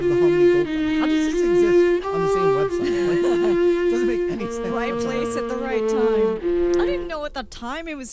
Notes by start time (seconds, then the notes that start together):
0.00 F4
0.65 D#4
1.32 F4
2.03 G4
2.69 F4
4.38 A#3
5.70 A3
6.42 F3